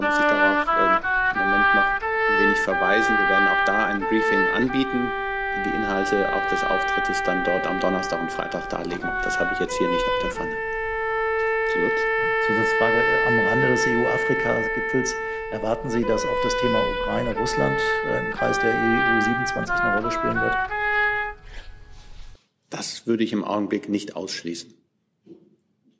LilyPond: \new Staff \with { instrumentName = "oboe" } { \time 4/4 \tempo 4 = 90 d'4 e'8 fis'8 g'4 a'4 | g'2 a'4 g'4~ | g'1~ | g'4. fis'4 b'4 a'8~ |
a'1~ | a'1 | b'2 a'4. g'8~ | g'4. f'8 e'8 fis'8 gis'4 | }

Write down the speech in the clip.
muss ich darauf ähm, im Moment noch ein wenig verweisen. Wir werden auch da ein Briefing anbieten die die Inhalte auch des Auftrittes dann dort am Donnerstag und Freitag darlegen. Das habe ich jetzt hier nicht auf der Pfanne. Zusatz? Zusatzfrage. Am Rande des EU-Afrika-Gipfels erwarten Sie, dass auch das Thema Ukraine-Russland äh, im Kreis der EU 27 eine Rolle spielen wird? Das würde ich im Augenblick nicht ausschließen.